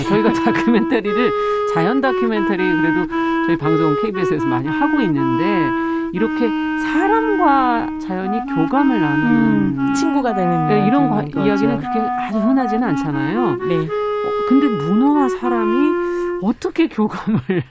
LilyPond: \new Staff \with { instrumentName = "clarinet" } { \time 4/4 \tempo 4 = 117 e'2 gis'2 | fis'8 e'8 dis'4 e'4 gis'4 | fis'8 e'8 dis'4 e'2 | dis'1 |
b8 cis'8 dis'2 cis'4 | b2 cis'4 b4 | a8 b8 cis'8 dis'8 f'8 fis'8 gis'4~ | gis'4. fis'8 f'2 | }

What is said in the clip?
저희가 다큐멘터리를 자연 다큐멘터리 그래도 저희 방송 KBS에서 많이 하고 있는데 이렇게 사람과 자연이 교감을 나누는 음, 친구가 되는 네, 이런 과, 이야기는 그렇게 아주 흔하지는 않잖아요. 네. 어, 근데 문어와 사람이 어떻게 교감을